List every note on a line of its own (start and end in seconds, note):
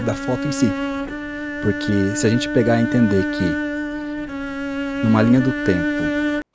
0.00 1.07 C#4
1.08 4.28 D4
4.28 5.35 C#4
5.37 6.42 D4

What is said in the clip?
da foto em si. Porque se a gente pegar e entender que numa linha do tempo,